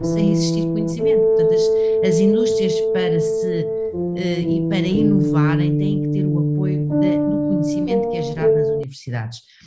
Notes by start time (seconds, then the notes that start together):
0.00 E3
0.98 A3
3.93 F3
4.42 E3
4.93 D3
6.89 D4
7.87 A#3
8.39 A3